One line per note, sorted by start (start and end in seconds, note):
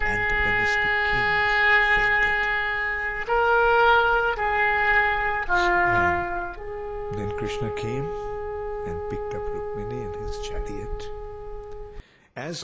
0.00 3.26 G#4
3.27 4.36 A#4
4.36 5.45 G#4
5.48 6.57 F4
6.57 12.00 G#4